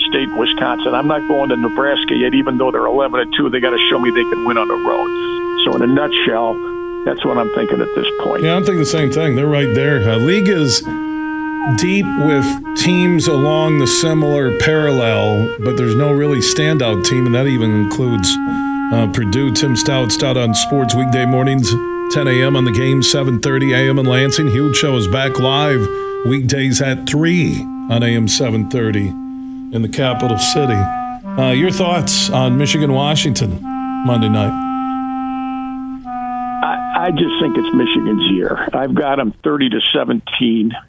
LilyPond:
\new Staff \with { instrumentName = "clarinet" } { \time 4/4 \tempo 4 = 50 dis'2. f'4~ | f'2 gis'2 | ais'4 dis'4 cis'8 dis'8 f'4 | ais'4 gis'8 fis'8 f'8 dis'8 cis'4 |
dis'4 ais4 f'4. e'8 | gis'4 g'4 c'2~ | c'4 b4 g2 | c'2 b4 e'4 | }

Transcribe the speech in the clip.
State, and Wisconsin. I'm not going to Nebraska yet, even though they're 11 and two. They got to show me they can win on the road. So in a nutshell. That's what I'm thinking at this point. Yeah, I'm thinking the same thing. They're right there. Uh, league is deep with teams along the similar parallel, but there's no really standout team, and that even includes uh, Purdue. Tim Staudt, Staudt on Sports weekday mornings, 10 a.m. on the game, 7:30 a.m. in Lansing. Huge show is back live weekdays at three on AM 7:30 in the capital city. Uh, your thoughts on Michigan Washington Monday night? I, I just think it's Michigan's year. I've got them 30 to 17,